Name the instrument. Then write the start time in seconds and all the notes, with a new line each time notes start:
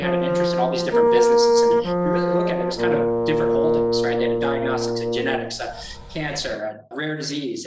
bassoon
0.00 F3
0.90 A#3
1.83 F3
2.76 A#2